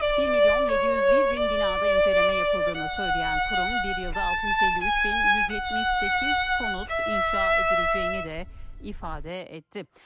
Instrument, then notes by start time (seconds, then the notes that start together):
violin
0.00 D5
0.68 C#5
1.36 D5
2.74 F#5
4.14 A5
4.80 G#5
5.49 F#5
6.89 E5